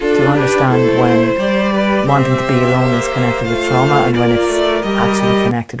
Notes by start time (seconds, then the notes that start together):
0.00 D4 F4 A4
0.33 G4 B4
0.66 A3 E4 A4 C5
1.04 C5
1.37 G3 G4 D5
1.72 B4
2.05 C4 C5 E5
2.75 A#3
3.44 A3 F4 F5
4.14 A#3 A#4 D5
4.48 A3
4.82 G3 G4 D#5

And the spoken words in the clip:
to understand when wanting to be alone is connected with trauma and when it's actually connected